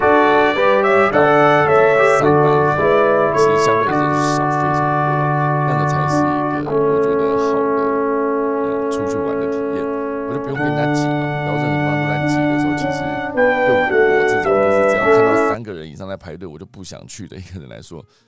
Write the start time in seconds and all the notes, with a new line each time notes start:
0.00 D4 F#4 A4 D5
0.54 G3 G4 B4
0.81 C#5 E5
1.11 D3 A4 D5 F#5
1.66 A3 C#5 E5
1.98 G4
2.19 D3 F#4 A4 D5
2.77 G#3 E4 B4
3.33 A3 A4 C#5
3.86 D3 F#4 D5
6.09 D4
6.66 A3 C#4 E5
10.54 D3 D4 F#5
12.20 D4
12.80 C#4
13.34 B3 B4 G5
13.87 A3 F#4 F#5
14.42 G3 B4 E5
15.00 A3 C#4 A4
15.27 E4